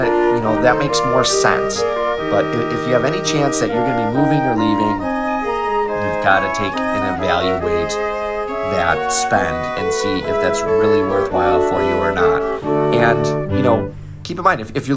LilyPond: <<
  \new Staff \with { instrumentName = "flute" } { \time 4/4 \tempo 4 = 138 ais'4. c''8 d''4 dis''4 | d''4 dis''2.~ | dis''8 f''4 g''4 ais''4 gis''8~ | gis''8 ais''4 gis''2~ gis''8 |
fis''8 e''4 dis''2 e''8~ | e''8 fis''4 dis''4 b'4 e''8~ | e''8 cis''4. d''8 e''4.~ | e''4 d''2 b'4 | }
  \new Staff \with { instrumentName = "viola" } { \time 4/4 f'4 g'8 a'8 ais'2~ | ais'1~ | ais'2.~ ais'8 dis''8~ | dis''4. c''4 cis''4 dis''8~ |
dis''8 gis'8 ais'8 c''2 cis''8~ | cis''4. b'2~ b'8~ | b'8 a'4 g'8 fis'4 b'4 | a'8 g'8 fis'2 d'4 | }
  \new Staff \with { instrumentName = "trombone" } { \time 4/4 d'4 dis'4 f'4 g'4 | gis'8 f'8 g'2.~ | g'8 d'4 dis'4 f'4 dis'8~ | dis'8 gis'4 dis'4 e'4 dis'8~ |
dis'8 e'8 fis'8 gis'2~ gis'8~ | gis'8 fis'2. e'8~ | e'2 d'2 | cis'4 a2 g4 | }
  \new Staff \with { instrumentName = "tuba" } { \time 4/4 ais4 dis4 ais4 g4 | ais4 dis2~ dis8 dis'8~ | dis'8 ais4 dis'4 d'4 c'8~ | c'8 ais8 gis4. cis'4 c'8~ |
c'8 cis'4 gis2 cis'8~ | cis'8 ais4 b4 a4 gis8~ | gis8 a4 ais8 b8 a8 g4 | a4 d2 g,4 | }
>>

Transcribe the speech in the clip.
it, you know that makes more sense. But if, if you have any chance that you're going to be moving or leaving, you've got to take and evaluate that spend and see if that's really worthwhile for you or not. And, you know, keep in mind if, if you're